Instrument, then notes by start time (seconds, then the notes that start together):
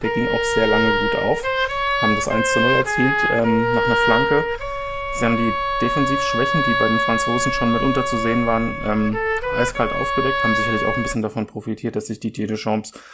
oboe
0.03 A#4
1.43 C5
1.68 C#5
2.29 C5
2.84 G#4
3.43 A#4
4.59 C#5
9.12 A4
9.41 B4
9.74 C#5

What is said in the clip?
Der ging auch sehr lange gut auf. Haben das 1 zu 0 erzielt ähm, nach einer Flanke. Sie haben die Defensivschwächen, die bei den Franzosen schon mitunter zu sehen waren, ähm, eiskalt aufgedeckt, haben sicherlich auch ein bisschen davon profitiert, dass sich Didier Deschamps